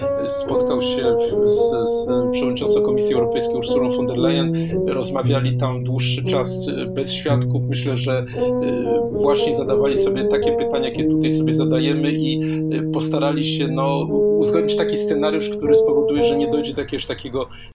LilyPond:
\new Staff \with { instrumentName = "tuba" } { \time 4/4 \tempo 4 = 115 cis'4 b4 ais8 gis8 ais4 | b4 gis4 ais4 b4 | e4 fis4 b,2 | fis2 b,2 |
b4 ais8 gis8 ais8 gis8 g8 gis8 | ais4 dis2.~ | dis2. gis4~ | gis2 a4 ais4 | }